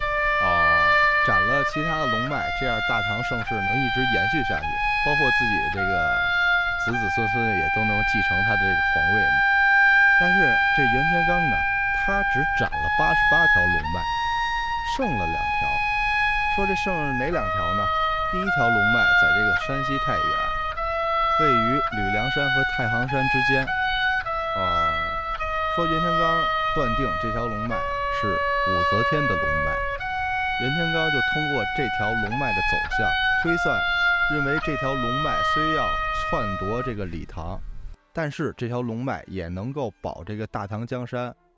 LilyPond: \new Staff \with { instrumentName = "oboe" } { \time 4/4 \tempo 4 = 52 d''4. dis''8 f''4 g''4 | gis''4 f''4 g''2~ | g''2. gis''4 | ais''4 gis''2 dis''4 |
f''4 dis''4 e''4 fis''4 | gis''8 fis''8 e''4 dis''2 | cis''2 fis''2 | gis''8 fis''8 f''4 dis''2 | }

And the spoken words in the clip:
哦，斩了其他的龙脉，这样大唐盛世能一直延续下去，包括自己这个子子孙孙也都能继承他的这个皇位嘛。但是这袁天罡呢，他只斩了八十八条龙脉，剩了两条。说这剩哪两条呢？第一条龙脉在这个山西太原，位于吕梁山和太行山之间。哦，说袁天罡断定这条龙脉啊是武则天的龙脉，袁天罡就通过这条龙脉的走向推算，认为这条龙脉虽要篡夺这个李唐，但是这条龙脉也能够保这个大唐江山